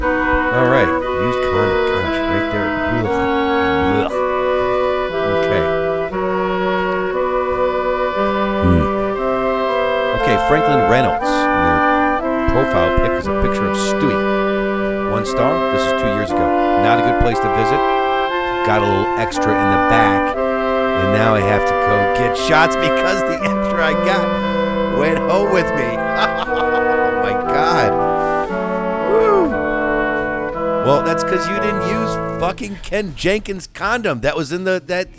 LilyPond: <<
  \new Staff \with { instrumentName = "flute" } { \time 4/4 \tempo 4 = 59 b'8 cis''8 dis''4 e''4 fis''4 | d''4 e''4 cis''4 d''4~ | d''4 e''4 f''4 g''4 | e''4 d''2 e''4 |
f''4 g''4 a''4 g''4 | e''4 f''4 e''4 d''4 | c''2 b'4 g'4 | a'4 b'2 cis''4 | }
  \new Staff \with { instrumentName = "oboe" } { \time 4/4 fis'4 b'2 cis''4 | b'2 ais'4 b'4~ | b'4 c''2 d''4 | c''4 b'2 c''4 |
b'4 c''2 d''4 | c''4 d''4 c''4 b'4~ | b'4 a'8 g'8 fis'4 e'8 d'8 | cis'4 fis'4 e'2 | }
  \new Staff \with { instrumentName = "clarinet" } { \time 4/4 dis'8 e'8 fis'4 e'8 dis'8 cis'4 | fis'4 g'4 fis'2 | g'2 a'4 d'4 | e'8 f'8 g'2. |
f'4 g'4 f'4 d'4 | g'2. g4~ | g4 a4 b2 | a2 gis4 e4 | }
  \new Staff \with { instrumentName = "bassoon" } { \time 4/4 b4. ais8 gis4 ais4 | b4 e4 fis4 b4 | g4 c'8 b8 a4 b4 | c'4 g2 c'4 |
d'4 e'4 f'4 b4 | c'4 b4 c'4 g8 f8 | e2 dis4 e4 | fis8 e8 d4 e4 a,4 | }
>>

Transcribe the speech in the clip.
All right, used condom. Gosh, right there. Ugh, ugh. Okay. Hmm. Okay, Franklin Reynolds, and their profile pic is a picture of Stewie. One star. This is two years ago. Not a good place to visit. Got a little extra in the back, and now I have to go get shots because the extra I got went home with me. oh my god. Woo. Well, that's because you didn't use fucking Ken Jenkins condom that was in the that